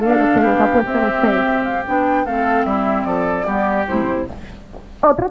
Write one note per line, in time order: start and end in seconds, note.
0.00 0.42 D4
0.00 0.84 D4
0.00 0.41 A4
0.00 0.82 F5
0.41 0.83 B3
0.41 2.23 G4
0.85 1.86 C4
0.85 1.63 E5
1.63 1.83 F5
1.86 2.25 B3
1.86 2.26 D4
1.86 2.26 G5
2.25 2.65 A3
2.25 3.44 C4
2.25 2.66 A4
2.25 2.65 F5
2.65 3.05 G3
2.65 3.07 E4
2.65 3.04 E5
3.04 3.45 F3
3.04 3.46 A4
3.04 3.85 D5
3.44 3.86 G3
3.44 3.85 B3
3.44 4.27 G4
3.87 4.29 C3
3.87 4.27 E4
3.87 4.28 C5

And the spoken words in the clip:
y de lo que Dios ha puesto en ustedes? Otra